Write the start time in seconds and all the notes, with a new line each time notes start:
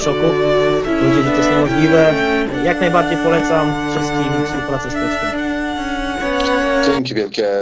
0.00 D3 F#4 A4 D5
0.84 C#4 E4 E5
1.23 B3 D4
1.65 C#4 E4 G5
2.05 A3 C#4
2.51 D4 F#5
3.70 D3
4.58 D4
4.94 E5
5.37 F#5
5.76 C#4
6.19 B3 C#4 C#5
6.61 A#3